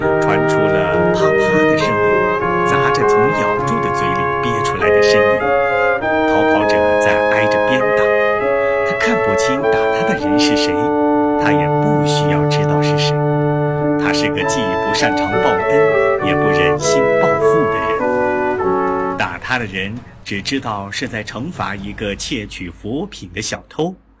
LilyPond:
<<
  \new Staff \with { instrumentName = "trumpet" } { \time 4/4 \tempo 4 = 100 ais'2 dis''4 c''4 | cis''4 c''4 cis''2 | dis''4 f''4 g''4 gis''4~ | gis''4 dis''4 e''2 |
g''4 fis''2.~ | fis''1 | a''4 fis''4 e''4 d''4 | e''4 cis''4 b'4 a'4 | }
  \new Staff \with { instrumentName = "horn" } { \time 4/4 g'4. gis'8 ais'4 gis'4~ | gis'1 | c''4 cis''8 c''8 ais'4 c''4~ | c''2 cis''2~ |
cis''4 a'2.~ | a'1~ | a'4. d''8 cis''4 a'4 | b'4 a'4 fis'2 | }
  \new Staff \with { instrumentName = "trombone" } { \time 4/4 dis'1 | f'4 fis'8 dis'8 f'2 | gis'2 dis'2~ | dis'4 gis'2 a'4 |
e'4 d'2.~ | d'1 | e'4 d'8 a'4 g'8 fis'4 | e'2 d'4 cis'4 | }
  \new Staff \with { instrumentName = "tuba" } { \time 4/4 dis4. f8 g8 dis8 gis8 fis8 | f8 cis8 gis4 cis2 | gis4 cis'4 dis'4 gis4~ | gis2 cis'2 |
a4 d'2 d4~ | d2. d'4 | cis'4 d'8 fis8 a4 d4 | gis4 a4 b4 fis4 | }
>>